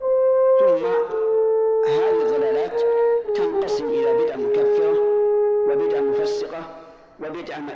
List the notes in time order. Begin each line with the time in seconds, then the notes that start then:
0.00 C5
0.81 A#4
1.10 A4
2.71 A#4
3.24 G#4
3.52 G4
3.66 G#4
3.80 A#4
4.34 G#4